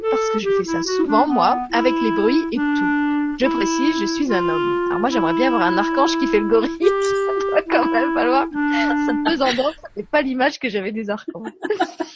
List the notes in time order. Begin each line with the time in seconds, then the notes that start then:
0.00 A4
0.42 G4
0.64 E4
0.85 F#4
1.05 D4
1.26 B3
1.69 E4
2.53 D4
3.40 E4
4.26 F4
5.07 E4
6.79 G4
7.65 E4
8.50 D4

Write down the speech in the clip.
Parce que je fais ça souvent, moi, avec les bruits et tout. Je précise, je suis un homme. Alors moi, j'aimerais bien avoir un archange qui fait le gorille. Ça doit quand même falloir Ça pesant C'est pas l'image que j'avais des archanges.